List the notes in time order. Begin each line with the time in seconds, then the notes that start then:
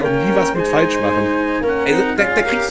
0.00 A#3 C#4 A#4 G5
0.51 G#3 D#4 C5
0.58 G#5
1.60 A#3 C#4 A#4
1.67 F#5
1.89 C4 D#4
2.16 C#4 F4 G#4 F5
2.43 G4 A#4